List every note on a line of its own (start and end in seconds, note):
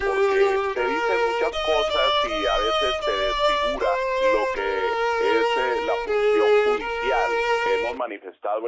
0.00 0.76 G4
0.76 1.52 A#4
1.52 1.90 D#5
1.90 2.28 D5
2.28 3.01 D#5
3.01 3.77 D5
3.80 4.55 C5
4.55 6.07 A#4
6.07 6.80 G#4
6.80 7.94 A#4